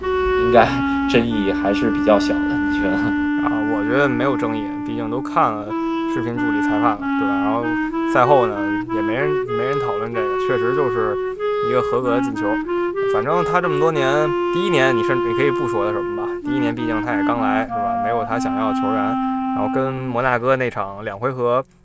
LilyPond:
\new Staff \with { instrumentName = "clarinet" } { \time 4/4 \tempo 4 = 95 fis'4 cis'4 d'2~ | d'1~ | d'4 e'4 d'4 cis'4 | dis'8 e'8 fis'8 dis'8 e'8 fis'8 gis'4 |
fis'2 gis'4 cis'8 dis'8 | f'8 g'8 gis'8 fis'8 f'2~ | f'2 d'8 dis'8 d'8 c'8 | ais4 c'2. | }